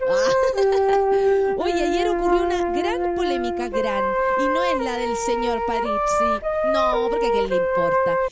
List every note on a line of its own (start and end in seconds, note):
0.00 0.53 C5
0.53 1.58 G4
1.58 3.72 F4
3.72 4.79 C5
4.79 5.84 A#4
5.84 6.38 D5
6.42 6.93 D#5
6.93 7.46 A#4
7.50 8.28 C5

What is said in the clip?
Ah. Oye, ayer ocurrió una gran polémica, gran, y no es la del señor Parizzi, no, porque a quién le importa.